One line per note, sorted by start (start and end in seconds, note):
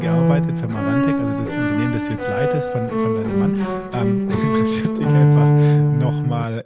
0.00 0.71 E3
0.75 1.46 C#4
1.48 2.18 D4
2.18 2.89 B3
2.90 3.26 A3
3.27 3.61 G3
3.61 3.96 F#3
3.96 4.32 G3
4.33 5.03 A3
5.03 6.44 D3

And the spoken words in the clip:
gearbeitet für Marantec, also das Unternehmen, das du jetzt leitest von, von deinem Mann. Ähm, interessiert dich einfach nochmal